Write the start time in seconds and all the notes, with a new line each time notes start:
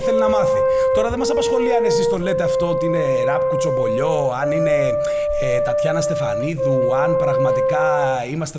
0.00 C5
1.10 A#4
2.20 C5
4.38 D5
6.57 C5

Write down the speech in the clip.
θέλει να μάθει. Τώρα δεν μας απασχολεί αν εσείς το λέτε αυτό ότι είναι ραπ κουτσομπολιό, αν είναι ε, Τατιάνα Στεφανίδου, αν πραγματικά είμαστε